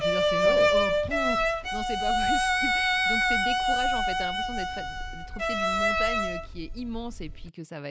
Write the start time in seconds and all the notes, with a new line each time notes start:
0.00 D5
1.10 E5
1.63 F#5
5.39 E5